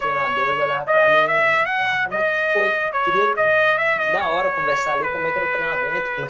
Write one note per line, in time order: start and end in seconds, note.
0.00 0.84 C#5
0.86 1.27 D#5
1.27 1.65 E5
1.65 2.07 F#5
2.11 2.92 D#5
2.92 3.34 C#5
3.36 3.77 D#5
3.77 3.98 E5
3.98 4.19 D#5
4.20 5.02 C#5
5.02 6.28 B4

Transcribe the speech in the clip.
treinadores olhavam para mim, oh, como é que foi? Queria na hora conversar ali como é que era o treinamento, como é